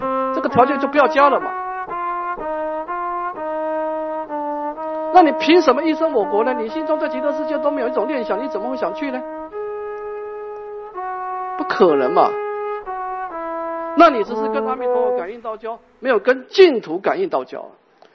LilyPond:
\new Staff \with { instrumentName = "trombone" } { \time 4/4 \tempo 4 = 126 c'4 cis'4 dis'8 f'8 fis'4 | f'4 dis'4 f'4 dis'4~ | dis'4 d'4 dis'2~ | dis'4 d'4 dis'2~ |
dis'1 | gis'2. fis'4~ | fis'4 gis'2 fis'4 | e'2 a4 b4 | }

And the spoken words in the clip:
这个条件就不要加了嘛。那你凭什么一生我国呢？你心中对极乐世界都没有一种念想，你怎么会想去呢？不可能嘛！那你只是跟阿弥陀佛感应道交，没有跟净土感应道交，